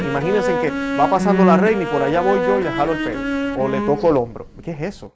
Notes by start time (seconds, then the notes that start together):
0.00 A#3
0.21 B3
0.67 C#4
1.18 F#3
1.68 A#3
2.14 B3
2.62 E4
2.87 D#4
3.12 C#4
3.58 G#3